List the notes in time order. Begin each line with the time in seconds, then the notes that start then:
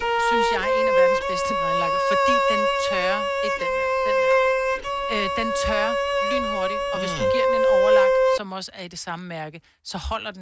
0.00 A#4
0.62 C5
1.21 C#5
3.59 C5
4.83 C#5
7.19 C5